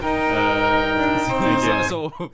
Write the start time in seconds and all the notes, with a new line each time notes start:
0.00 D#4 A#4 G5
0.98 D4
1.27 C4 C5
1.61 G#5